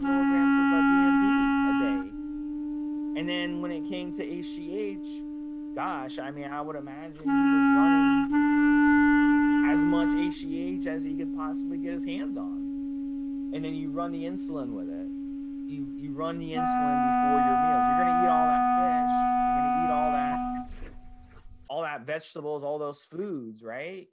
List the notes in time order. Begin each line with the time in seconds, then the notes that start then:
0.00 C#4
2.03 D4
7.24 C#4
8.29 D4
10.34 C#4
16.53 B3